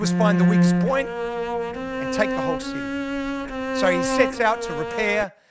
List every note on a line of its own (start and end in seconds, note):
0.00 0.87 F3
0.88 1.74 A#3
1.74 2.61 C4
2.61 3.48 C#4
3.49 4.33 C4
4.33 5.20 A#3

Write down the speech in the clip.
was find the weakest point and take the whole city. So he sets out to repair